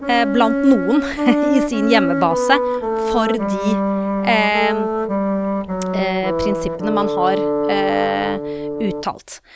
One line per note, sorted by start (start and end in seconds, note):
0.00 1.13 C#4
1.16 1.70 D4
1.70 2.27 C#4
2.27 2.80 B3
2.80 3.37 A3
3.38 4.51 G3
4.52 5.07 A3
5.07 5.64 G3
5.67 6.21 F#3
6.21 6.78 E3
6.78 9.04 D3